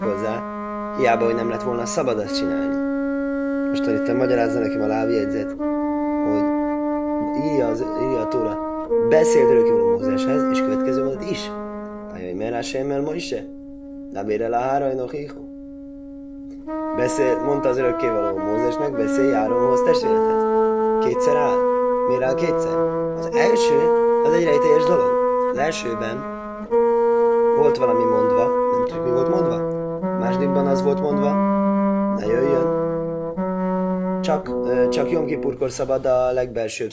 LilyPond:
\new Staff \with { instrumentName = "bassoon" } { \time 4/4 \tempo 4 = 54 gis2 cis'2~ | cis'4 d'2 dis'4 | ais4 c'4 gis4 cis'4~ | cis'2. dis'4 |
e'8 dis'8 cis'8 b8 a4 b4 | e4 ais4 b4 gis4 | ais4 b4 e4 fis4 | g4 e4 fis4 b,4 | }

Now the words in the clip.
hozzá, hiába, hogy nem lett volna szabad azt csinálni. Most itt magyarázza nekem a lábjegyzet, hogy írja, az, írja a Tóra, beszélt örökkévaló Mózeshez, és következő mondat is. Pajai merá semmel ma is se? Labére la hárajnok Beszél, mondta az örökkévaló Mózesnek, beszélj Áronhoz testvéredhez. Kétszer áll. Miért áll kétszer? Az első, az egy rejtélyes dolog. Az elsőben volt valami mondva, nem tudjuk mi volt mondva. A másodikban az volt mondva, ne jöjjön. Csak, csak Jom Kipurkor szabad a legbelsőbb